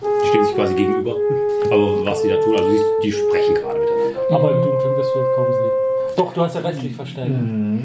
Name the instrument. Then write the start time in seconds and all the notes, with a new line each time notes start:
horn
0.01 G#4
0.52 F#4
1.04 G#4
2.08 A4
3.09 G#4
3.62 A#4
4.14 C5